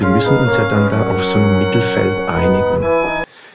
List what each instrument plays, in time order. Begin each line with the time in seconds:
0.00 bassoon C#4, trombone F4, horn G#4, oboe F5
0.23 bassoon B3, trombone D#4
0.43 bassoon A#3, trombone C#4, horn C#5
0.70 bassoon G#3, horn B4
0.91 bassoon F#3, horn A#4, oboe F#5
2.33 bassoon B3, trombone D#4, horn B4
2.80 bassoon E3, trombone E4, oboe G#5
3.05 trombone D#4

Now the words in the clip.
wir müssen uns ja dann da auf so einem Mittelfeld einigen.